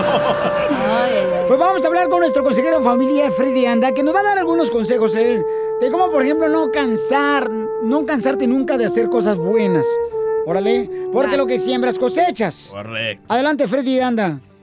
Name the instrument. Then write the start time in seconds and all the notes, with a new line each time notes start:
horn
0.00 D5
0.77 C5
4.39 A#4
4.80 A4
8.19 G4
8.59 F4
9.34 A#4
10.10 A4
10.48 G4
10.85 F#4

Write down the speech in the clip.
Ay, ay, ay. Pues vamos a hablar con nuestro consejero familiar, Freddy Anda, que nos va a dar algunos consejos él, de cómo, por ejemplo, no cansar, no cansarte nunca de hacer cosas buenas. Órale, porque lo que siembras cosechas. Correcto. Adelante, Freddy Anda.